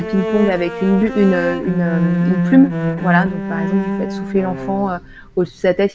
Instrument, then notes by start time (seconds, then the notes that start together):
cello
0.00 A3
0.52 A#3
1.08 C4
1.65 F3
2.70 E3
3.00 F3
3.26 G3
4.34 C3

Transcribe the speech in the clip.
ping-pong avec une, une, une, une, plume. Voilà, donc par exemple, vous faites souffler l'enfant euh, au-dessus de sa tête,